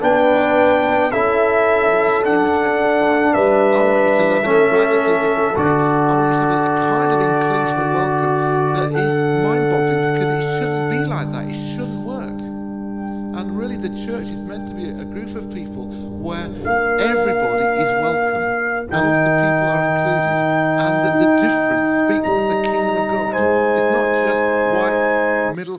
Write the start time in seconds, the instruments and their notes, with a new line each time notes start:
0.00 tuba B3, trombone D4, horn B4, trumpet G5
1.11 tuba C#4, trombone E4, horn A4, trumpet E5
2.23 tuba D4, trombone D4, trumpet F#5
3.33 tuba G3, horn B4, trumpet E5
4.43 tuba A3, trombone C#4, horn A4
5.55 tuba D3, trombone F#4, trumpet D5
7.78 horn F#4
8.87 trombone D4, horn A4
8.94 trumpet F#5
11.08 tuba G3, horn A#4, trumpet G5
16.64 tuba A#3, trumpet F5
18.88 tuba D#3, trombone D#4, trumpet G5
21.10 tuba D#4
22.23 tuba G3, trumpet A#5
23.31 tuba G#3, horn C5, trumpet G#5